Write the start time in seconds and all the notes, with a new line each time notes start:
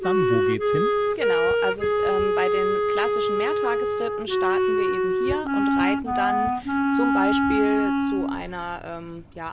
0.00 F#4
0.57 G#4
1.18 A#4
1.77 G#4
4.27 F#4
5.43 C#4
6.02 B3
6.64 C#4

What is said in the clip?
dann? Wo geht's hin? Genau, also ähm, bei den klassischen Mehrtagesritten starten wir eben hier und reiten dann zum Beispiel zu einer ähm, ja,